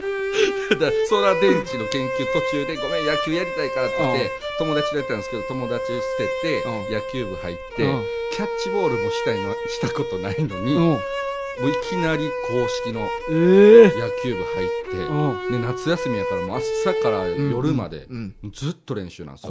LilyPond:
\new Staff \with { instrumentName = "violin" } { \time 4/4 \tempo 4 = 109 g'4. a'8 b'4 c''4~ | c''4 d''4 c''2 | d''4 c''2.~ | c''2 ais'2~ |
ais'2. cis''4~ | cis''4 b'8 ais'8 b'4. ais'8 | b'2 ais'4 fis'4~ | fis'4 b'4 a'2 | }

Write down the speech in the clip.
だソーラー電池の研究途中で、ごめん、野球やりたいからって言って、友達とやったんですけど、友達捨ててうん、野球部入ってうん、キャッチボールもしたいのは、したことないのに、うん。もういきなり公式のええ。野球部入ってうん、で、夏休みやからもう朝から夜までうんずっと練習なんですよ。